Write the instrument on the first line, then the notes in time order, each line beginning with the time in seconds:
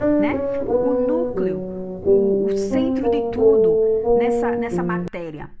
tuba
0.00 D4
0.31 C#4
0.68 B3
1.34 F#3
2.04 G3
2.70 C4
3.03 A#3
3.37 A3
4.03 A#3
4.71 F3